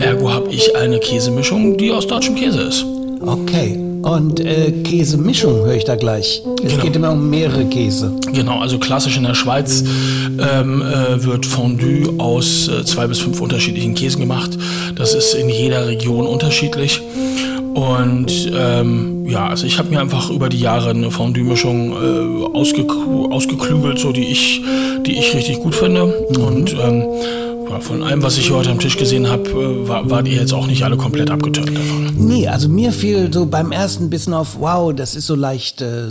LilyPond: \new Staff \with { instrumentName = "tuba" } { \time 4/4 \tempo 4 = 56 g8 a8 b8 g8 c'4 f4 | e4 a4 b4 c'4~ | c'4 c2 e4 | f2 a4 ais4 |
c'4 f2. | f'8 e'8 d'8 c'8 b4 c'8 ais8 | a4 ais4 dis8 f8 g4 | c4 d4 g,2 | }